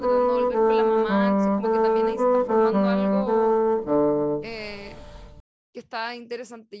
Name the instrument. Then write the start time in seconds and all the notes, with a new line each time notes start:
bassoon
0.00 B3
0.51 A3
1.08 G3
1.61 A3
2.15 B3
2.47 A3
2.71 G3
3.25 A3
3.85 D3